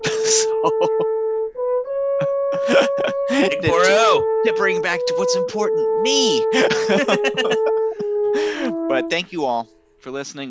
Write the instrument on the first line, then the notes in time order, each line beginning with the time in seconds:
horn
0.00 A4
1.55 B4
1.84 C#5
3.65 A4
4.89 B4
5.50 A4
7.03 G#4
7.34 A4
7.95 G#4
8.54 E4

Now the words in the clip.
so. Big to, to bring back to what's important, me. but thank you all for listening.